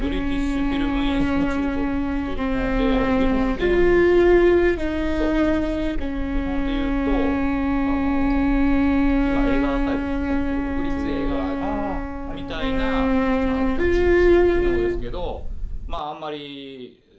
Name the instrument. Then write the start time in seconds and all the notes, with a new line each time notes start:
viola
0.00 C#4
2.36 C4
3.59 F4
4.77 D#4
5.99 C#4
12.58 C4
13.78 F4